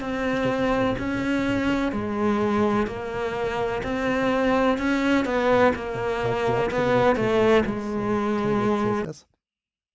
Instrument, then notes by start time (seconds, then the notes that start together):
cello
0.00 C4
0.98 C#4
1.91 G#3
2.86 A#3
3.83 C4
4.77 C#4
5.25 B3
5.74 A#3
6.71 B3
7.16 A3
7.65 G#3